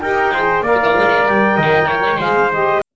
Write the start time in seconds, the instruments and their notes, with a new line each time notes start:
0.00 double bass D#4, saxophone G4, trumpet A#4, clarinet G5
0.33 saxophone G#4, trumpet C5
0.61 double bass A#3, saxophone A#4, trumpet D5, clarinet F5
0.98 double bass G#3
1.27 double bass G3, clarinet G5
1.56 double bass D#3, trumpet D#5
1.87 trumpet C#5
2.18 double bass G#3, saxophone G#4, trumpet C5, clarinet F5
2.52 saxophone G4, clarinet D#5